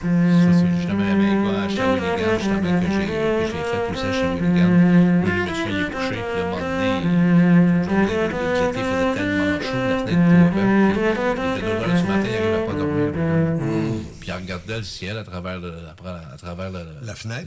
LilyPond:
\new Staff \with { instrumentName = "cello" } { \time 4/4 \tempo 4 = 137 f2 g2 | c'8 ais8 a8 g8 f8 g8 a4 | ais4 c'4 f2 | f'8 e'8 d'8 c'8 ais4 c'4 |
f2 g8 a8 b4 | c'4 d'4 c'4 f4 | g4 a8 b8 c'8 a8 f8 g8 | a4 d4 e4 a,4 | }